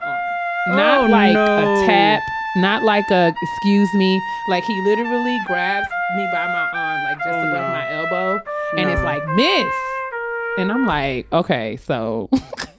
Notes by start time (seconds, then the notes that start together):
0.00 F5
0.83 G5
1.64 A5
3.35 A#5
5.04 A5
5.47 G5
5.90 F5
6.74 G5
7.18 F5
7.59 E5
8.45 D5
9.27 C5
10.11 A#4